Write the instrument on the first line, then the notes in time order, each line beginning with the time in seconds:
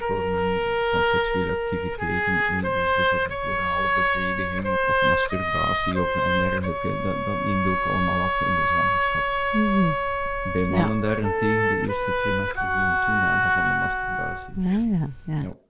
oboe
0.00 A#4
1.98 G#4
2.63 C5
3.29 C#5
4.64 C5
5.29 D#5
5.94 C5
6.61 C#5
11.22 A4
11.87 B4
12.55 F#4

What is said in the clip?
vormen van seksuele activiteiten, eh, dus bijvoorbeeld orale bevrediging of masturbatie of, en dergelijke, dat, dat neemt ook allemaal af in de zwangerschap. Mm -hmm. Bij mannen ja. daarentegen, de eerste trimester, zie je een toename van de masturbatie. Ja, ja, ja. ja.